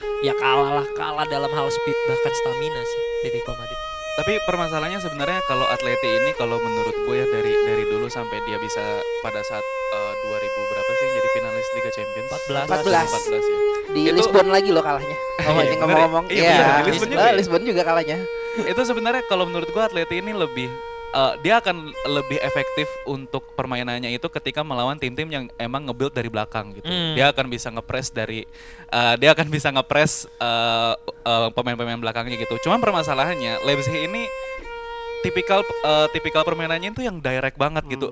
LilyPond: \new Staff \with { instrumentName = "violin" } { \time 4/4 \tempo 4 = 52 gis'4 ais'2 dis''4~ | dis''8 cis''8 c''8 ais'8 gis'4 ais'4 | c''2. ais'8 gis'8 | g'4 c''4 ais'2~ |
ais'2. c''4 | ais'1~ | ais'1 | c''2 ais'2 | }